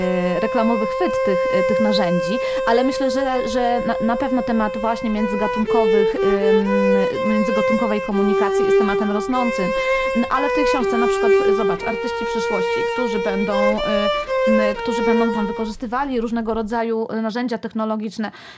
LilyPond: \new Staff \with { instrumentName = "violin" } { \time 4/4 \tempo 4 = 122 c''1~ | c''1~ | c''2~ c''8 b'4 a'8~ | a'8 g'8 a'8 b'4 c''4.~ |
c''8 g'2~ g'8 c''4~ | c''4 b'4 g'2 | ais'2.~ ais'8 c''8 | d''4 c''4 ais'2 | }